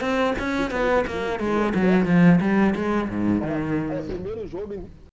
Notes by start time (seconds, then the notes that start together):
0.00 C4
0.39 C#4
0.70 B3
1.06 A#3
1.39 G#3
1.74 F#3
2.05 F3
2.40 G3
2.75 G#3
3.09 G#2
3.41 D#3